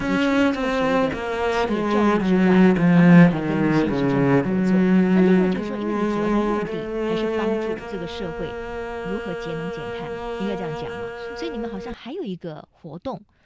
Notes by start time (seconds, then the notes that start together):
0.00 C#4
0.54 C4
1.13 A#3
1.68 G#3
2.20 F#3
2.77 F3
3.31 D#3
3.89 C#3
4.44 F#3
5.56 G#3
6.66 A3
7.78 A#3